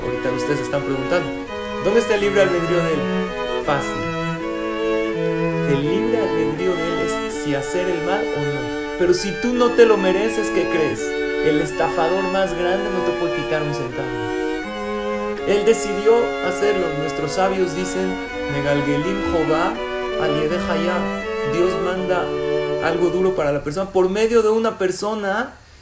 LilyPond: <<
  \new Staff \with { instrumentName = "violin" } { \time 4/4 \tempo 4 = 82 b'4 cis''4 dis''4 e''4 | dis''4 e''4 cis''4 b'4 | a'4 e''4 fis''2~ | fis''8 g''8 a''4 gis''4 fis''4 |
a''4 gis''2 fis''4~ | fis''4 f''2. | fis''2 e''4 d''4 | e''2 d''2 | }
  \new Staff \with { instrumentName = "violin" } { \time 4/4 fis'2 b'4 cis''4~ | cis''8 b'16 a'16 b'4. a'4 gis'8 | e'4 a'2.~ | a'2 cis''4 a'4 |
cis''4 d''2 ais'4 | c''4 cis''2.~ | cis''4 b'4. ais'8 b'8 d''8~ | d''4 cis''4 a'2 | }
  \new Staff \with { instrumentName = "viola" } { \time 4/4 dis'4 cis'4 gis'2 | a'8 gis'16 fis'16 e'2. | cis'2 d'2~ | d'4 e'2 fis'4~ |
fis'4 f'2 fis'4 | gis'1 | cis'4 d'4 e'4 fis'4 | b'4 a'8 g'8 fis'2 | }
  \new Staff \with { instrumentName = "cello" } { \time 4/4 b4 ais4 gis4 cis8 e8 | fis8 b8 gis8 e8 a4 e4 | a,4 a4 d'2~ | d'4 cis'4 a4 d'4 |
cis'4 b4 ais4 dis'4 | gis4 cis'2~ cis'8 b8 | ais4 b4 cis'4 b8 a8 | g4 a4 d2 | }
>>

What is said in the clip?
Ahorita ustedes están preguntando. ¿Dónde está el libre albedrío de él? Fácil. El libre albedrío de él es si hacer el mal o no. Pero si tú no te lo mereces, ¿qué crees? El estafador más grande no te puede quitar un centavo. Él decidió hacerlo. Nuestros sabios dicen, Megalgelim Jová Aliede Hayab. Dios manda algo duro para la persona por medio de una persona